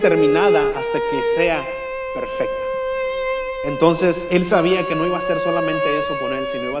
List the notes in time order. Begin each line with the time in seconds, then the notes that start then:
0.00 G#4
0.75 A#4
1.53 C5
4.50 C#5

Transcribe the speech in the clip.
terminada hasta que sea perfecta. Entonces Él sabía que no iba a ser solamente eso con Él, sino iba